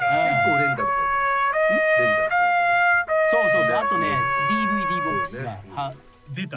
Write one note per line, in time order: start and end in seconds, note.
0.00 0.76 F5
0.77 1.52 C#5
1.52 2.28 D#5
2.30 3.06 F5
3.08 3.80 D#5
3.80 5.32 C#5